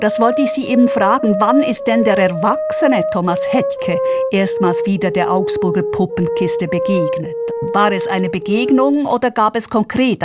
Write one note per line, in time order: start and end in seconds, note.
0.00 0.58 D#5
0.60 1.17 C#5
1.17 1.74 D#5
1.76 2.32 C#5
2.32 3.18 D#5
3.21 3.75 C#5
3.75 4.33 C5
4.34 4.92 A#4
4.95 6.08 G#4
6.08 6.65 A#4
6.65 7.22 C5
7.22 8.37 A#4
8.37 8.95 G#4